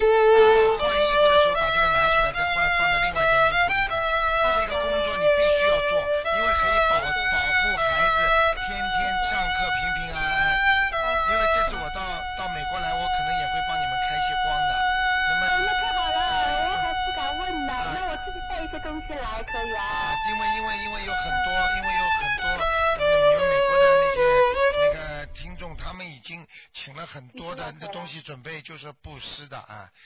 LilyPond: \new Staff \with { instrumentName = "violin" } { \time 4/4 \tempo 4 = 77 a'4 d''4 e''4 f''4 | e''8 f''16 g''16 e''4 d''2 | e''4 fis''4 e''4 fis''4~ | fis''4 g''4 e''4 fis''4~ |
fis''1~ | fis''1~ | fis''4 a''2 fis''4 | a''8 gis''16 fis''16 e''8 d''8 cis''4 b'8 cis''16 d''16 | }